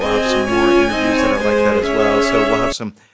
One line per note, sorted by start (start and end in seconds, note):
0.00 0.48 C4
0.00 0.23 G#4
0.00 0.45 D#5
0.00 1.82 G#5
0.25 0.48 F#4
0.45 0.91 C#4
0.45 0.90 F4
0.45 0.89 C#5
0.89 1.36 C4
0.89 1.35 D#4
0.89 1.12 D#5
1.16 1.39 C#5
1.37 1.81 G#3
1.37 2.73 G#4
1.37 1.84 C5
1.81 2.72 C#4
1.81 2.73 C#5
1.81 2.73 E5